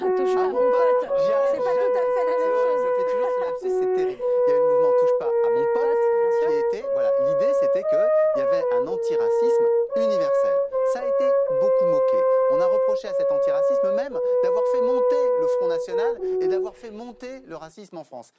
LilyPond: \new Staff \with { instrumentName = "horn" } { \time 4/4 \tempo 4 = 115 fis'4 b'4 cis''4 b'4~ | b'2. fis'4 | b'2 ais'2~ | ais'4 cis''2 dis''4 |
cis''8 b'8 ais'2 cis''4~ | cis''8 c''8 cis''4 c''2~ | c''4 cis''2 b'4~ | b'2~ b'8 ais'8 fis'4 | }